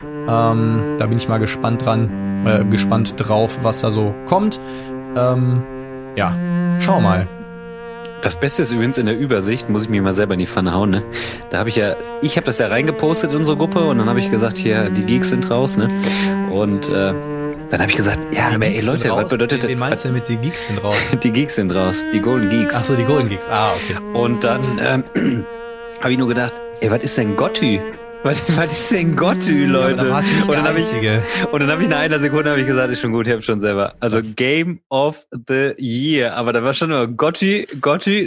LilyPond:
\new Staff \with { instrumentName = "cello" } { \time 4/4 \tempo 4 = 58 d4 c4 g,4 c4~ | c2 f4 ais4~ | ais4 ais,2 ais4 | a4 g4 fis4 g4 |
d4 dis4 ais2~ | ais4 dis'8 d'8 c'8 ais8 gis4 | ais2 a4 ais4 | fis4 g8 a8 ais8 c'8 d'4 | }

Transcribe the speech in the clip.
Ähm, da bin ich mal gespannt dran, äh, gespannt drauf, was da so kommt. Ähm, ja, schau mal. Das Beste ist übrigens in der Übersicht, muss ich mir mal selber in die Pfanne hauen, ne? Da habe ich ja, ich habe das ja reingepostet in unsere Gruppe und dann habe ich gesagt, hier, die Geeks sind raus, ne? Und äh, dann habe ich gesagt, ja, aber ey Geeks Leute, sind was bedeutet Den, den meinst du mit die Geeks sind raus? Die Geeks sind raus, die Golden Geeks. Ach so, die Golden Geeks. Ah, okay. Und dann ähm, habe ich nur gedacht, ey, was ist denn Gottü? Was, was ist denn Gottü, Ja, Leute? da du nicht und dann habe ich Einzige. und dann habe ich nach einer Sekunde habe ich gesagt, ist schon gut, ich habe schon selber. Also Game of the Year, aber da war schon nur Gotti, Gotti.